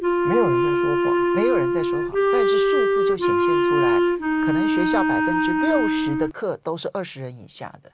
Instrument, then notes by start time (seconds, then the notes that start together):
clarinet
0.00 F4
2.11 G4
3.18 F4
4.18 D#4